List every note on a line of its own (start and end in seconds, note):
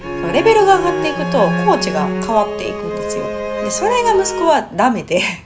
0.00 0.56 C#3
0.00 0.56 F4
0.00 2.83 C#5
0.00 2.29 G#5
0.56 1.13 D#3
0.56 1.12 F#4
1.15 1.71 F3
1.15 3.98 G#4
1.74 2.27 F#3
2.27 4.53 G#3
2.27 4.53 D#5
2.89 3.99 C5
3.99 4.53 F#4
3.99 4.53 A#4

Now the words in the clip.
レベルが上がっていくとコーチが変わっていくんですよ。でそれが息子はダメで